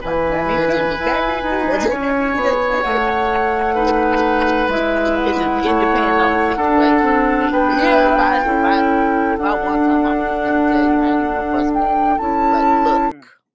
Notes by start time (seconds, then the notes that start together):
0.00 E3 E4 B4 G#5
0.98 E4
1.42 D#4
1.89 C#4 C#5
2.36 B3
2.81 A3 F#5
3.74 D#4 B4
4.68 G#3 E4 E5
5.16 F#5
5.63 A3 C#5
6.56 D4 A4
7.02 C4
7.50 B3 B4 G5
8.43 C#4 E4 A4
9.37 D4 F#5
11.72 G5
12.18 C#4 E4 A5